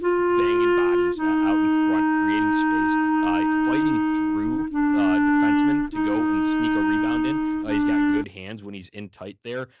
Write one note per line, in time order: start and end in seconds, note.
0.00 1.15 F4
1.15 4.68 D#4
4.70 5.88 D4
5.92 7.65 D#4
7.65 8.24 D4